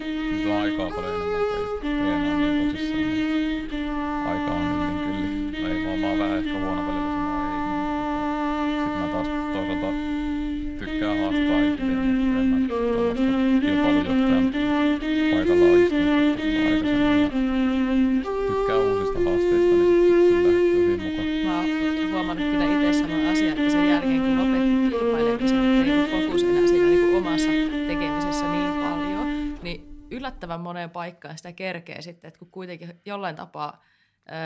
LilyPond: \new Staff \with { instrumentName = "viola" } { \time 4/4 \tempo 4 = 65 dis'4 gis'4 d'4 dis'4 | d'2 dis'4 d'4~ | d'2.~ d'8. dis'16~ | dis'16 d'8 c'4 ais8 c'8 d'8 c'8 d'16~ |
d'16 dis'8 f'8 d'8 dis'8 d'8 c'4 g'16~ | g'8. f'2 dis'4~ dis'16~ | dis'16 d'8. dis'8 d'8 c'4 ais8 c'8 | d'16 dis'16 f'4 dis'8 d'2 | }